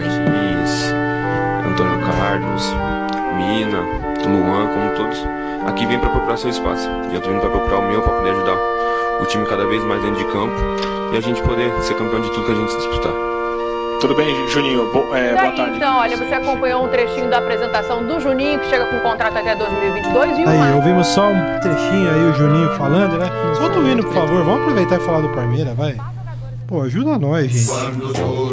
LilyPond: <<
  \new Staff \with { instrumentName = "oboe" } { \time 4/4 \tempo 4 = 75 a'2 d''8 c''8 ais'4 | c''4 a'2 ais'4 | c''4 d''2.~ | d''4 dis''4 f''2~ |
f''4 ais''2 g''4~ | g''4 f''2 g''4 | a''2 g''4 f''4 | e''8 f''16 g''16 e''4 d''2 | }
  \new Staff \with { instrumentName = "flute" } { \time 4/4 fis'4. g'8 a'4. g'8~ | g'8 a'8 fis'2 g'4 | f'1 | ais'2 c''4 d''4~ |
d''2. c''4~ | c''1~ | c''4 f''4. e''4 d''8~ | d''8 cis''16 d''16 cis''4 a'2 | }
  \new Staff \with { instrumentName = "clarinet" } { \time 4/4 d'2.~ d'8 dis'8~ | dis'4 d'2. | c'4 ais2. | f'4 g'4 f'2~ |
f'2.~ f'8 e'16 d'16 | e'4 a'2 g'4 | f'8 g'8 f'8 e'8 d'8 e'8 f'8 a'8 | ais'8 e'8 a'8 g'8 f'2 | }
  \new Staff \with { instrumentName = "bassoon" } { \time 4/4 d'4 d8 e8 fis4 g4 | c4 d2 g8 a8~ | a4 ais2.~ | ais8 a8 g4 a4 ais4~ |
ais2. c'4~ | c'4 f2 e'4 | f'8 e'8 d'8 c'8 b8 cis'8 d'4 | g4 a4 d2 | }
>>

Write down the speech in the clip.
Martins, Antônio Carlos, Mina, Luan, como todos, aqui vem para procurar seu espaço. E eu tô vindo para procurar o meu, para poder ajudar o time cada vez mais dentro de campo e a gente poder ser campeão de tudo que a gente disputar. Tudo bem, Juninho? Bo é, boa aí, tarde. então, olha, você acompanhou um trechinho da apresentação do Juninho, que chega com contrato até 2022, e o Aí, Marcos. ouvimos só um trechinho aí, o Juninho falando, né? Solta o hino, por favor. Vamos aproveitar e falar do Palmeiras, vai. Pô, ajuda nós, gente.